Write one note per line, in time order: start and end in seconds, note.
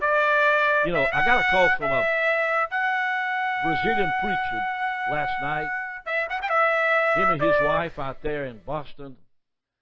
0.00 0.90 D5
0.94 1.11 E5
1.11 1.78 F#5
1.81 2.70 E5
2.70 6.05 F#5
6.05 6.28 E5
6.29 6.40 F#5
6.41 6.49 G5
6.49 7.38 E5
7.39 7.84 D5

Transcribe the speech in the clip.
You know, I got a call from a Brazilian preacher last night. Him and his wife out there in Boston